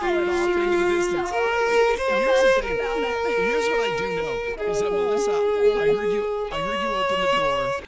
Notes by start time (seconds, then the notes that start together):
0.01 F4
1.31 A#4
1.97 C5
2.61 A#4
4.57 G#4
6.51 C#5